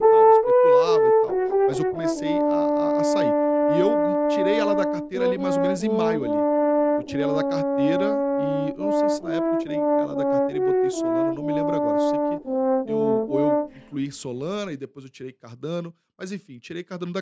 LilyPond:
\new Staff \with { instrumentName = "horn" } { \time 4/4 \tempo 4 = 140 a'4 b'4 a'4 fis'8 g'8 | fis'8 e'8 d'2.~ | d'1 | b8 cis'4 a4 d'4.~ |
d'8 cis'2.~ cis'8~ | cis'8 d'4 e'4 d'4 cis'8~ | cis'8 fis'4 e'4 d'4.~ | d'4 c'4 a4 d'4 | }